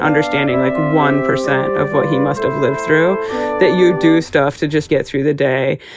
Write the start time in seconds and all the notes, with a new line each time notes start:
0.00 B3 D4 D5 F5
0.47 C4 E4 E5
0.73 F4
0.97 G4 C5
1.43 G3 D5
1.90 F4 B4
2.35 A3 E4 A4 C5
3.28 B3 D4 D5
3.77 G4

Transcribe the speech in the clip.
understanding like 1% of what he must have lived through, that you do stuff to just get through the day.